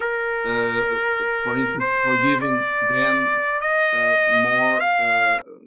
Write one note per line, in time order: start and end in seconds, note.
0.00 1.80 A#4
1.80 2.40 C5
2.40 3.60 D5
3.60 4.80 D#5
4.80 5.40 F5